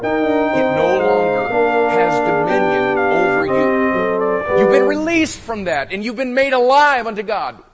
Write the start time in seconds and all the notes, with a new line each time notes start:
0.00 D#4 A#4 G5
0.26 D4
0.50 C4 C5
0.76 A#3
0.97 G#3 F5
1.49 A#3 D4 A#4
2.23 G#4
2.46 B3 G4 G5
2.95 F5
3.45 C4 D#5
3.92 F#3 A4
4.19 D5
4.44 G3 B3 G4